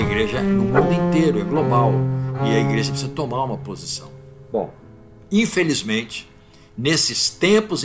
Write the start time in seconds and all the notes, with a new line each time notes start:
0.00 G#3
0.37 G3
0.79 F3
1.58 C3
2.36 C#3
3.13 G#3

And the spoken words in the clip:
igreja, no mundo inteiro, é global. E a igreja precisa tomar uma posição. Bom, infelizmente, nesses tempos